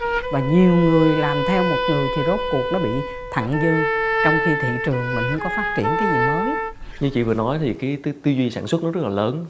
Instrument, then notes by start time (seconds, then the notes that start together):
oboe
0.00 A#4
0.21 B4
3.51 A4
4.91 B4
5.38 G#4
5.82 A4